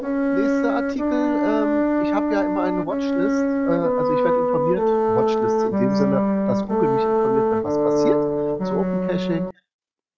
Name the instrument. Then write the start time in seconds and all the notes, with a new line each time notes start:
bassoon
0.00 C#4
0.97 D4
2.86 C#4
3.80 B3
4.75 A3
5.70 G3
6.68 A3
7.62 D3
8.58 F#3